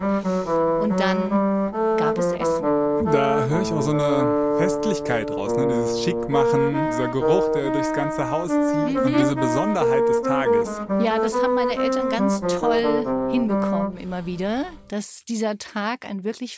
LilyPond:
\new Staff \with { instrumentName = "bassoon" } { \time 4/4 \tempo 4 = 138 g8 fis8 e4 fis4 g4 | a4 f8 e8 d4 a4 | a,4 d2.~ | d8 ais,2 ais4 dis'8~ |
dis'8 dis4 dis'2 d'8~ | d'8 c'8 d'8 dis'4 ais4 c'8 | ais8 gis8 g8 a8 b4 c'4 | g8 f8 dis8 d8 c4 g4 | }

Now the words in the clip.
Und dann gab es Essen. Da höre ich auch so eine Festlichkeit raus, ne? Dieses Schickmachen, dieser Geruch, der durchs ganze Haus zieht mhm. und diese Besonderheit des Tages. Ja, das haben meine Eltern ganz toll hinbekommen immer wieder, dass dieser Tag ein wirklich